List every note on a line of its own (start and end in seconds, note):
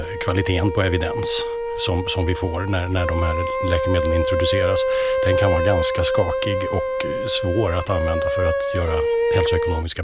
0.00 2.95 A#4
2.95 7.87 C5
7.89 8.85 C#5
8.85 9.83 A#4